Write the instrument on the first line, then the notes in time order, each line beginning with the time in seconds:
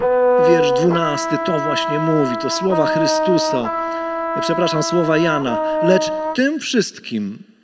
trombone
0.00 B3
0.92 E4
2.69 D#4
3.64 E4
5.46 D#4